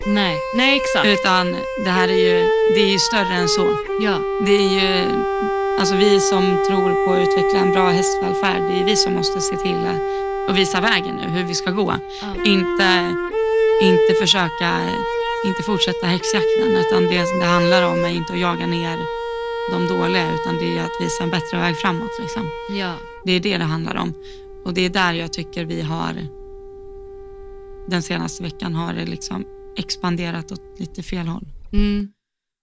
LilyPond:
\new Staff \with { instrumentName = "violin" } { \time 4/4 \tempo 4 = 62 c''2 a'4 ais'8 gis'8 | g'1~ | g'1~ | g'8. f'4 a'4 ais'4~ ais'16~ |
ais'8. a'4 c''4 ais'4~ ais'16~ | ais'1 | g'1~ | g'1 | }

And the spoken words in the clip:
Nej, nej exakt. Utan det här är ju, det är ju större än så. Ja. Det är ju, alltså vi som tror på att utveckla en bra hästvälfärd, det är vi som måste se till att, visa vägen nu, hur vi ska gå. Ja. Inte, inte försöka, inte fortsätta häxjakten, utan det det handlar om är inte att jaga ner de dåliga, utan det är att visa en bättre väg framåt. Liksom. Ja. Det är det det handlar om. Och det är där jag tycker vi har, den senaste veckan har det liksom expanderat åt lite fel håll. Mm.